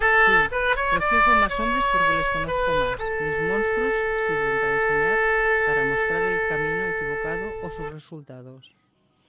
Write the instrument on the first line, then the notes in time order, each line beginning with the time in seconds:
oboe
0.00 A4
0.51 B4
0.76 C#5
0.99 D5
1.49 C#5
2.47 B4
2.98 A4